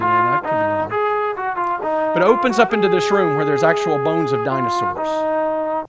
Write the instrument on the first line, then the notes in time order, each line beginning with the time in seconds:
trombone
0.00 F4
0.44 D#4
0.90 G#4
1.36 F#4
1.56 F4
1.82 D#4
2.26 F4
2.49 F#4
2.70 G#4
4.50 F4
4.96 D#4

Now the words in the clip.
in. I could be wrong. But it opens up into this room where there's actual bones of dinosaurs.